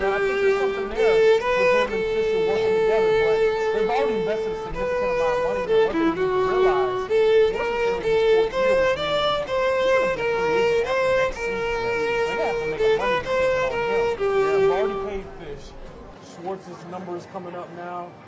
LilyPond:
\new Staff \with { instrumentName = "violin" } { \time 4/4 \tempo 4 = 127 g'2 a'4 b'4 | a'1~ | a'2 b'2 | a'8 e'8 fis'2 a'4 |
ais'4 a'4 c''4 d''4 | c''4. ais'4. c''4 | ais'2. a'8 b'8 | c''4 ais'4 g'2 | }